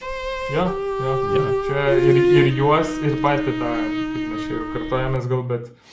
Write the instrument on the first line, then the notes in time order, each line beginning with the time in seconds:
viola
0.01 C5
0.65 G4
1.87 F4
2.49 D#4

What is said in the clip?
Jo, jo. Ja. Čia ir, ir juos, ir patį tą, kaip mes čia jau kartojamės gal, bet